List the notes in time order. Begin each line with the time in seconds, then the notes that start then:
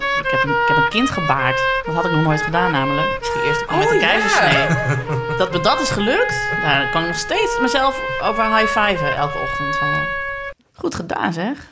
0.00 C#5
0.24 C5
0.46 A#4
0.91 D#5
1.12 C#5
1.38 C5
1.84 A#4
2.28 G#4
2.52 A#4
2.74 C5
3.21 A#4
3.68 G#4
5.05 A#4
5.50 C5
5.97 G#4
7.33 A#4
7.80 C5
8.23 C#5
8.94 C5
9.16 C#5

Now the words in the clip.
Dat, ik, heb een, ik heb een kind gebaard. Dat had ik nog nooit gedaan namelijk. Die eerste kwam met Oh, een keizersnee. Dat me dat is gelukt. Nou, dan kan ik nog steeds mezelf over high-fiven elke ochtend. Van, goed gedaan zeg.